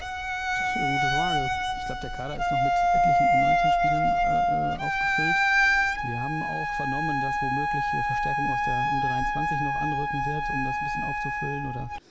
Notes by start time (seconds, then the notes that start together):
0.00 F#5
2.37 F5
4.77 G5
5.97 G#5